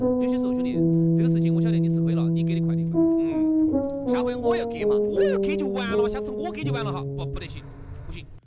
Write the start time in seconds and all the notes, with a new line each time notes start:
0.00 B3
0.72 E3
2.93 E4
3.30 D#4
3.71 C#4
4.05 B3
4.42 A#3
4.79 G#3
5.13 G3
5.90 G#3
6.62 C#3